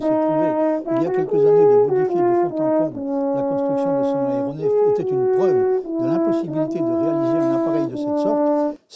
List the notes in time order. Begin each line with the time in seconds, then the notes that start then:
0.00 D#4
0.85 E4
1.06 F#4
1.27 G#4
1.88 F#4
2.08 F4
2.49 D#4
2.94 C#4
4.58 G#4
4.99 F#4
5.83 E4
6.47 D#4
6.66 E4
7.93 D4